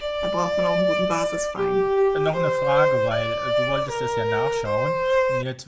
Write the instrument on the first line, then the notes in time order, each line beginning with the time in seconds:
violin
0.00 D5
1.55 G4
2.33 C5
3.10 D5
3.87 A#4
4.65 C5